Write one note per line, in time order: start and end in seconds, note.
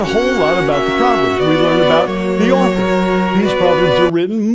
0.00 1.36 A#3
0.00 1.38 C#4
0.00 2.75 F#4
0.00 0.71 F#5
0.71 1.39 E5
1.37 2.06 B3
1.37 2.07 B3
1.37 2.07 D5
2.06 3.42 F#3
2.06 2.75 A#3
2.06 3.43 C#5
2.75 4.10 F#4
2.75 3.42 A#4
3.42 4.10 B3
3.42 4.10 B4
3.42 4.10 D5